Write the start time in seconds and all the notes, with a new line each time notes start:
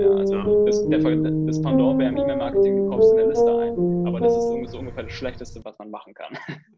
0.00 G3
0.44 G#3
0.84 D#3
1.68 C4
2.14 C#4
2.53 G3
2.96 A3
3.34 A#3
3.76 F3
4.20 A#3